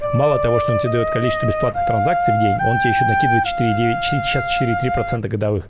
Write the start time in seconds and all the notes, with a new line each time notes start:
0.00 D5
0.85 D#5
1.73 F5
2.58 G5
3.44 F5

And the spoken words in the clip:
Мало того, что он тебе дает количество бесплатных транзакций в день, он тебе еще накидывает 4,9, сейчас 4,3% годовых.